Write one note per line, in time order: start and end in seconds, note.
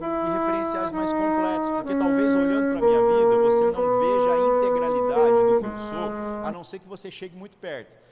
0.00 0.92 E4
0.92 1.84 D#4
1.84 2.77 C#4
2.79 3.73 A#3
3.74 5.13 B3
5.13 5.60 A#3
5.60 6.53 G#3